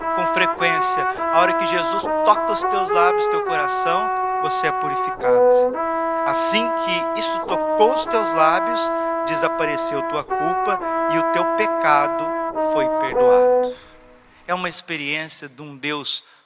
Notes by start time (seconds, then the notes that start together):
0.00 E4
0.58 F#4
1.17 E4
2.05 D#4
2.33 E4
2.61 F#4
2.87 G#4
3.45 F#4
5.21 B3
5.73 E4
7.50 D#4
8.06 E4
10.29 F#4
10.80 E4
12.53 D#4
13.13 B3